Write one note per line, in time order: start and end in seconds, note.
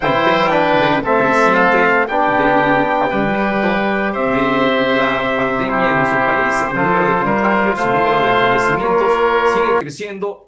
0.00 1.04 E3
0.00 0.49 E4
0.00 0.50 C5
0.00 1.02 G5
0.49 1.01 D4
0.49 1.02 B4
1.03 2.08 A3
1.03 2.08 C4
1.03 2.06 A4
1.03 1.54 E5
1.54 2.06 F5
2.08 3.12 B3
2.08 3.10 D4
2.08 3.09 G4
2.08 4.14 G5
3.09 4.15 G3
3.09 5.68 G4
3.09 4.12 B4
4.12 5.14 C4
4.12 5.67 C5
4.12 5.68 E5
5.14 6.70 C3
5.68 6.71 E4
5.68 6.73 G4
5.68 7.75 C5
6.74 7.23 F3
6.74 9.81 F4
6.74 7.25 A4
7.23 7.75 G3
7.23 7.76 A#4
7.76 8.80 A3
7.76 8.78 C5
7.76 8.79 F5
8.78 9.81 A#3
8.78 9.81 A#4
8.78 9.81 C#5